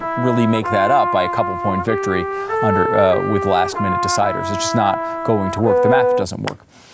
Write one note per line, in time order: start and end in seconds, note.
0.00 0.62 E4
0.63 1.87 F4
1.87 2.48 G4
2.48 3.10 A4
3.10 3.73 G4
3.75 4.21 F4
4.21 5.62 E4
5.62 6.25 B3